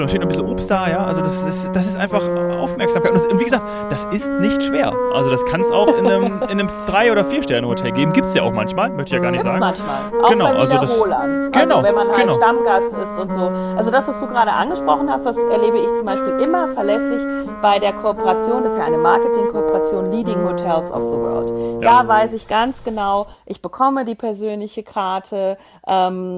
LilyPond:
\new Staff \with { instrumentName = "bassoon" } { \time 4/4 \tempo 4 = 86 fis,4 fis2 f4 | ais4 gis4 cis'4 b4 | ais4 gis4 cis4 fis4~ | fis4 f8 fis8 gis8 ais8 c'8 gis8 |
cis'8 c'8 ais4. gis8 fis4 | gis4 cis4 ais4 c'4 | cis'4 gis4 a4 ais4 | dis4 f4 ais,2 | }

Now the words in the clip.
Da steht noch ein bisschen Obst da, ja. Also das ist, das ist einfach Aufmerksamkeit. Und, das, und wie gesagt, das ist nicht schwer. Also das kann es auch in einem, in einem Drei- oder Vier-Sterne-Hotel geben. Gibt es ja auch manchmal, möchte ich ja gar nicht Gibt's sagen. manchmal. Auch genau, bei Wiederholern. Also, das, genau, also wenn man halt genau. Stammgast ist und so. Also das, was du gerade angesprochen hast, das erlebe ich zum Beispiel immer verlässlich bei der Kooperation, das ist ja eine Marketing-Kooperation, Leading Hotels of the World. Ja. Da weiß ich ganz genau, ich bekomme die persönliche Karte ähm,